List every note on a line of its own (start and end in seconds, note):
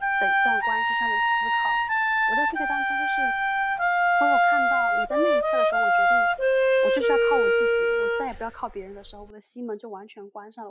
0.00 0.61 G5
0.61 1.88 A#5
1.88 2.52 A5
2.54 3.78 G5
3.78 5.06 F5
5.09 5.41 D5
5.41 5.71 D#5
5.71 6.35 F5
6.38 7.00 C5
7.00 8.27 A#4